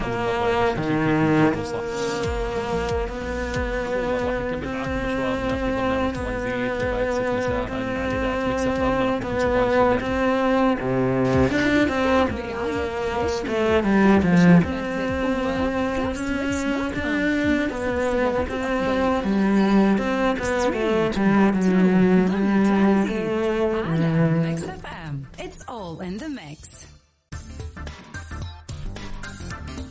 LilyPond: \new Staff \with { instrumentName = "cello" } { \time 4/4 \tempo 4 = 78 ais4 dis4 ais2 | b2 c'2 | b2 c'2 | b4 c'4 c4 d'8 c'8 |
ais4. a8 g8 f8 c'4~ | c'4 cis'4 d'4 b4 | c'4 g4 c'8 b8 a8 g8 | fis4 g4 a4 e4 | }